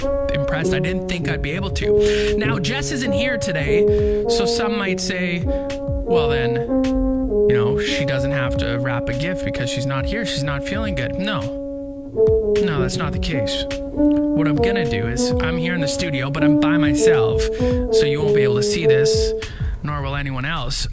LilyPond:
\new Staff \with { instrumentName = "tuba" } { \time 4/4 \tempo 4 = 99 cis'4 fis4 cis4 gis4 | cis4 cis'4 gis4 ais4 | fis4 cis'4 ais4 c'4 | gis4 cis'2.~ |
cis'1 | a8 gis8 fis4 cis'4 d'4 | ais4 b4 cis'4 d'4 | a4 b8 a8 gis4 a4 | }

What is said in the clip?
impressed. I didn't think I'd be able to. Now, Jess isn't here today, so some might say, well, then, you know, she doesn't have to wrap a gift because she's not here. She's not feeling good. No. No, that's not the case what I'm gonna do is I'm here in the studio, but I'm by myself, so you won't be able to see this. nor will anyone else.